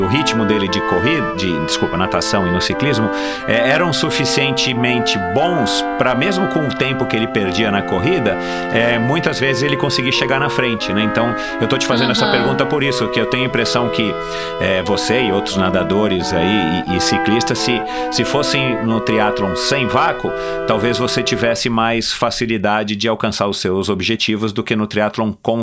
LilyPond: <<
  \new Staff \with { instrumentName = "flute" } { \time 4/4 \tempo 4 = 89 a'8 b'8 c''8 d''8 b'4 c''4 | d''4 e''2 f''4~ | f''4 e''2 f''4~ | f''2 c''4 cis''4 |
dis''4 e''2 dis''4 | e''2 fis''4 e''4 | fis''4 g''4 fis''4 e''4 | dis''2 e''2 | }
  \new Staff \with { instrumentName = "oboe" } { \time 4/4 e'4 a'4 b'4 a'4 | g'2. a'4 | g'2. a'4~ | a'2. ais'4 |
gis'2 fis'4 b'4~ | b'1 | a'4 g'4 c''8 b'4 a'8 | b'1 | }
  \new Staff \with { instrumentName = "clarinet" } { \time 4/4 c'8 d'8 e'2. | d'4 c'2. | d'4 c'2.~ | c'2 f'2 |
dis'4 e'4 cis'4 fis'4 | gis'2 dis'4 e'4 | dis'4 e'4. dis'8 e'4 | fis'2 g'2 | }
  \new Staff \with { instrumentName = "bassoon" } { \time 4/4 a,4 a4 gis4 a4 | b4 c'4 ais4 a4 | b4 c'4 c4 f4~ | f2. ais4 |
c'4 cis'4 ais4 b4 | e2 b8 a8 g4 | fis4 e4 a8 b8 c'4 | b2 e2 | }
>>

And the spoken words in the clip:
o ritmo dele de corrida, de, desculpa, natação e no ciclismo, é, eram suficientemente bons para, mesmo com o tempo que ele perdia na corrida, é, muitas vezes ele conseguir chegar na frente, né? Então, eu estou te fazendo uhum. essa pergunta por isso, que eu tenho a impressão que é, você e outros nadadores aí e, e, ciclistas, se, se fossem no triatlon sem vácuo, talvez você tivesse mais facilidade de alcançar os seus objetivos do que no triatlon com